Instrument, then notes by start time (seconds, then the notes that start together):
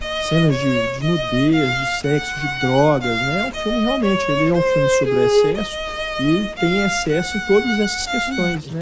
violin
0.01 D#5
0.50 C#5
1.01 D#5
1.52 F5
2.03 F#5
3.00 F5
3.53 D#5
4.02 C#5
4.54 C5
5.04 G#4
5.54 D#5
6.56 F5
7.09 F#5
8.06 F5
8.31 F#5